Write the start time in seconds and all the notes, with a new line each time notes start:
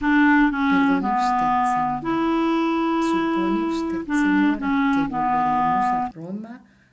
0.00 D4
0.51 C#4
1.01 B3
2.02 E4
4.06 D4
4.58 C#4
5.09 B3